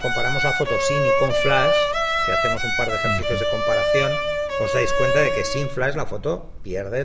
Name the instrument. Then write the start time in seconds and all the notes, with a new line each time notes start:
violin
0.00 F#5
0.65 C#5
1.30 D5
1.93 E5
2.56 F#5
2.88 E5
3.22 D5
4.49 C#5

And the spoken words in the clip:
comparamos la foto sin y con flash, que hacemos un par de ejercicios de comparación, os dais cuenta de que sin flash la foto pierde